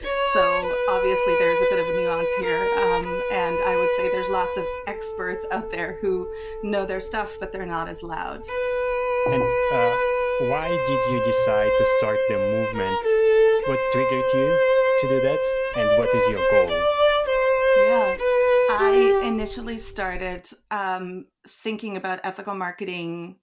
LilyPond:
\new Staff \with { instrumentName = "violin" } { \time 4/4 \tempo 4 = 99 cis''4 b'2. | ais'4 b'2. | a'1~ | a'2 b'2~ |
b'4. c''2~ c''8~ | c''4 ais'8 a'4 c''4.~ | c''2 d''8 b'8 c''8 d''8~ | d''8 c''4. b'4 g'4 | }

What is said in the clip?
So obviously, there's a bit of a nuance here, um, and I would say there's lots of experts out there who know their stuff, but they're not as loud. And uh, why did you decide to start the movement? What triggered you to do that, and what is your goal? Yeah. I initially started um, thinking about ethical marketing.